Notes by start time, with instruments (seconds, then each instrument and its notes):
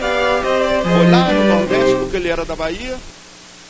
0.00 cello B3, viola G4, violin D5 F5
0.42 cello C4, violin C5 D#5
0.61 violin D5
0.83 cello F3, viola G#4, violin D#5
1.06 viola F4
1.24 cello G3, viola D4, violin B4 D5
1.47 viola D#4
1.58 viola F4
1.65 cello C3, viola D#4, violin G4 C5